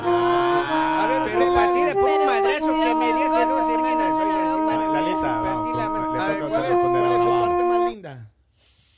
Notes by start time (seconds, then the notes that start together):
0.00 F4
0.65 D#4
1.29 F4
1.90 G4
2.54 D#4
6.64 F4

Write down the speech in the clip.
quijada. A ver, Pero partida por un madrazo partida que me di hace dos porque no semanas. se la Oiga, veo sí, para Ah, vamos, Partí la con- mano. le A toca ver, a usted ¿cuál es, cuál es su parte más linda?